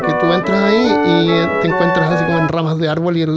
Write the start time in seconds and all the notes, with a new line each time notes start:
0.00 B3 F#4 B4 D5
0.41 C#4 E4 A4 E5
0.83 D4 F#5
1.24 A3 C#4 E5
1.47 G#3 B4
1.67 F#3 F#4 C#5 A5
2.07 B3 D5 G#5
2.26 C#4 E4 E5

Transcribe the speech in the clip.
que tú entras ahí y te encuentras así como en ramas de árbol y el